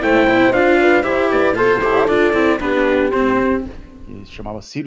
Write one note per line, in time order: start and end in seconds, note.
0.00 0.27 A3
0.00 0.52 E4
0.00 0.80 C5
0.00 0.52 G5
0.27 0.52 E4
0.52 1.03 D4
0.52 1.02 F4
0.52 1.03 F5
0.80 1.04 B4
1.02 1.55 E4
1.02 1.54 G4
1.02 1.30 C5
1.02 1.29 E5
1.30 1.56 B4
1.30 1.56 D5
1.55 1.80 F4
1.55 2.59 A4
1.55 1.81 A4
1.55 2.08 C5
1.81 2.07 E4
1.81 2.07 G4
2.07 2.33 D4
2.07 2.34 F4
2.07 2.59 D5
2.33 2.59 C4
2.33 2.59 E4
2.59 3.11 B3
2.59 3.11 D4
2.59 3.65 G4
2.59 3.11 B4
3.11 3.63 C4
3.11 3.65 C4
3.11 3.63 C5